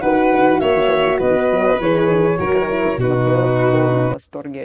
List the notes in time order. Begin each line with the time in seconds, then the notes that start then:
0.00 D#4 F#4 B4 F#5
0.59 A#3 C#5 E5
1.18 B3 B4 D#5
1.79 E3 G#4 C#5
2.38 F#3 F#4 A#4
2.68 E4
2.97 B2 D#4 F#4 B4